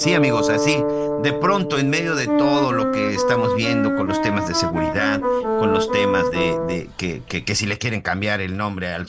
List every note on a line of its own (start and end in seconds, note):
0.00 2.24 D3
2.24 2.68 D4
2.68 3.13 C4
3.14 3.59 B3
3.60 4.05 C#4
4.05 4.50 D#4
4.50 4.73 E4
4.73 4.95 D#4
4.96 5.19 C#4
5.20 5.42 B3
5.42 5.86 A3
5.86 6.31 B3
6.32 6.77 E3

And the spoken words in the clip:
Sí, amigos, así, de pronto, en medio de todo lo que estamos viendo con los temas de seguridad, con los temas de, de que, que, que, si le quieren cambiar el nombre al